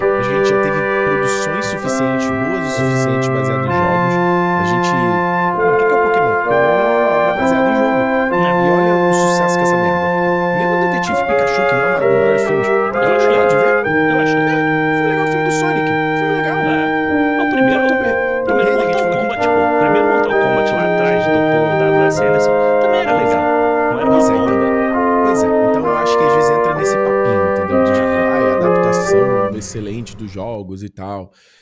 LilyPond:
<<
  \new Staff \with { instrumentName = "trumpet" } { \time 4/4 \tempo 4 = 65 d''2 e''2 | a''2 f''4 g''4~ | g''4 a''2. | f''4 e''4 f''4 g''4~ |
g''1 | f''2 g''2 | f''2 dis''2 | d''2 dis''4 d''4 | }
  \new Staff \with { instrumentName = "horn" } { \time 4/4 b'2 c''2~ | c''2. d''4 | c''1 | cis''4. ais'8 c''4 ais'4~ |
ais'2. c''4~ | c''4 ais'4. gis'8 ais'8 g'8 | c''4 ais'2 a'4 | ais'4 b'4 c''4. b'8 | }
  \new Staff \with { instrumentName = "trombone" } { \time 4/4 g'1 | f'1 | e'4 f'2.~ | f'16 gis'8. ais'8 g'8 gis'4 dis'4~ |
dis'1~ | dis'4 d'4 dis'2~ | dis'4 d'4 dis'8 g'8 f'8 dis'8 | f'4 g'2 gis'8 g'8 | }
  \new Staff \with { instrumentName = "tuba" } { \time 4/4 g2 c'4 c4 | f2 a4 ais4 | c'4 f2. | cis'4 g4 gis4 dis4~ |
dis2 dis'8 d'8 c'8 ais8 | gis4 ais8 gis8 g8 f8 dis4 | gis4 ais4 c'2 | ais4 g4 c'4 f8 g8 | }
>>